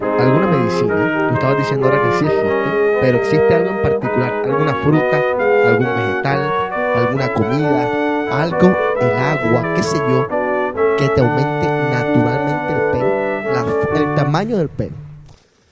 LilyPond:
<<
  \new Staff \with { instrumentName = "trumpet" } { \time 4/4 \tempo 4 = 134 gis'2 ais'4 c''4 | d''4 dis''2.~ | dis''4 b'4 cis''4 dis''4 | f''4 fis''4 cis''4 d''4 |
e''8 fis''16 g''16 fis''2 d''4 | e''4. d''8 cis''4 d''4 | e''4 fis''2.~ | fis''4 e''4. d''4. | }
  \new Staff \with { instrumentName = "horn" } { \time 4/4 dis'4 f'8 gis'4 g'8 gis'4~ | gis'4 ais'4 gis'4 ais'4~ | ais'4 gis'4. fis'4. | gis'4 fis'4 ais'4 b'4 |
a'2. b'4~ | b'4 a'8 gis'8 a'4 fis'4 | a'1 | b'2 a'2 | }
  \new Staff \with { instrumentName = "trombone" } { \time 4/4 c'2 dis'2 | f'4 dis'8 cis'4 b8 ais4~ | ais4 dis'4 cis'4 b4~ | b4 cis'4 fis'2 |
e'4 d'4. e'8 fis'4 | b4 e'2 d'4 | cis'4 d'2.~ | d'2 cis'4 fis'4 | }
  \new Staff \with { instrumentName = "tuba" } { \time 4/4 gis8 g8 f4 dis4 gis4 | g8 f8 g4 gis4 g4~ | g4 gis4 ais4 b4 | gis4 ais4 fis4 b4 |
cis'4 d'4. cis'8 b8 a8 | gis8 fis8 e4 a4 b4 | a4 d2 d'8 cis'8 | b8 a8 g4 a4 d4 | }
>>